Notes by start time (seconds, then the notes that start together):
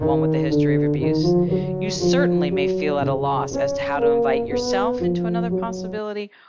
0.00 D#3
0.49 D3
1.01 D#3
1.22 F3
1.50 F#3
2.00 F3
2.50 F#3
3.00 C#3
3.52 C#4
3.99 A#3
4.50 B3
5.00 F3
5.50 F#3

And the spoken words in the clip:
one with the history of abuse, you certainly may feel at a loss as to how to invite yourself into another possibility,